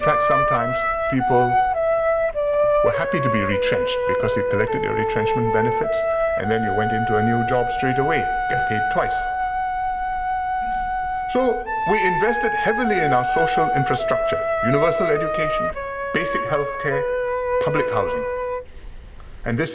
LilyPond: \new Staff \with { instrumentName = "flute" } { \time 4/4 \tempo 4 = 103 d''4 e''4 fis''4 e''4 | d''4 cis''4 b'2 | a'2 e''4 fis''4~ | fis''1~ |
fis''1 | a''4 gis''4 fis''2 | e''2 dis''4 cis''4~ | cis''4 b'2. | }